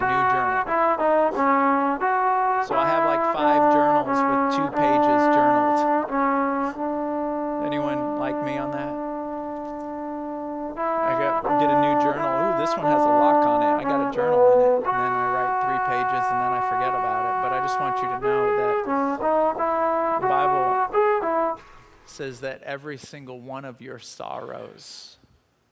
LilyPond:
\new Staff \with { instrumentName = "trombone" } { \time 4/4 \tempo 4 = 89 fis'4 e'8 dis'8 cis'4 fis'4 | e'4 d'4 cis'4 d'4~ | d'4 cis'4 d'2~ | d'1 |
e'4 d'4 e'4 d'4~ | d'8 cis'8 b4 fis'2~ | fis'2. gis'4 | cis'8 dis'8 e'4 fis'4 gis'8 e'8 | }